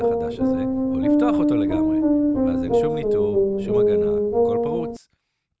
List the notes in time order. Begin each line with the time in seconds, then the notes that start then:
0.00 A#3
0.39 C4
1.02 D4
1.70 D#4
2.01 D4
2.35 C4
2.69 A#3
3.02 G#3
3.32 G3
3.67 G#3
4.32 A#3